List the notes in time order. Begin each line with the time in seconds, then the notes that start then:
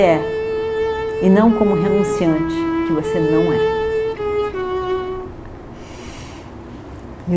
0.00 A4
1.48 G#4
2.25 E4
3.01 A4
4.17 G#4
4.53 F#4